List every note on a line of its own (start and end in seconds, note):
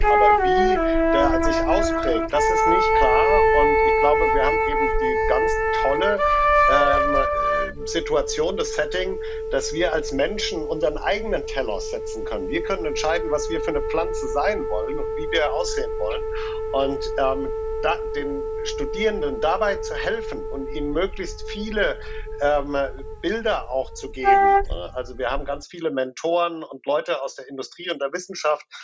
0.02 0.37 G#4
0.37 0.75 F#4
0.75 2.29 E4
2.33 6.17 A4
6.17 7.70 D5
7.70 24.23 A4
24.23 24.62 G4